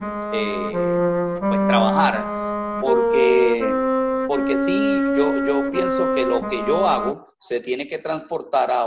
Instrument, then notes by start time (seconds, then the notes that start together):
bassoon
0.01 G#3
0.72 F3
1.40 G3
2.12 G#3
2.85 A#3
3.59 C4
4.29 C#4
5.72 C4
6.41 G#3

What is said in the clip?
eh, pues trabajar porque, porque sí, yo, yo pienso que lo que yo hago se tiene que transportar a